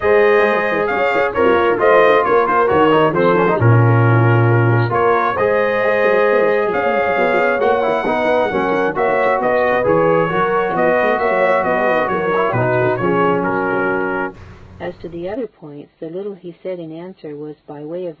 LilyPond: <<
  \new Staff \with { instrumentName = "trumpet" } { \time 4/4 \tempo 4 = 134 dis''2 f''4 cis''4 | dis''4 cis''8 c''8 cis''4 c''4 | ais'2. cis''4 | dis''2. f''4~ |
f''4 fis''2. | e''4 dis''4 cis''2 | dis''4 e''4 dis''4 cis''4 | b'4 cis''4 ais'2 | }
  \new Staff \with { instrumentName = "horn" } { \time 4/4 c''2 cis''4 f'4 | c''4 ais'2 a'4 | f'2. ais'4 | c''2. cis''4~ |
cis''2 b'4 ais'4 | cis''4 b'2 ais'4 | b'4 cis''4 b'4 ais'4 | fis'4 gis'4 fis'2 | }
  \new Staff \with { instrumentName = "trombone" } { \time 4/4 gis'2. ais'4 | f'2 fis'8 dis'8 c'8 cis'16 dis'16 | cis'2. f'4 | gis'1~ |
gis'4 fis'8 e'8 dis'4 cis'4 | fis'2 gis'4 fis'4~ | fis'2.~ fis'8 e'8 | dis'4 cis'2. | }
  \new Staff \with { instrumentName = "tuba" } { \time 4/4 gis2 cis'4 c'8 ais8 | a4 ais4 dis4 f4 | ais,2. ais4 | gis2. cis'4 |
b4 ais4 b4 fis4 | ais4 b4 e4 fis4 | b4 ais4 b4 fis4 | b,4 f4 fis2 | }
>>